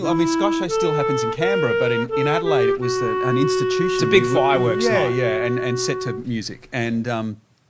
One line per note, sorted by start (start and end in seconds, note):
0.00 0.67 E4
0.67 1.36 A4
1.37 2.06 A#4
2.08 2.43 A4
2.43 2.77 G4
2.78 6.23 F#4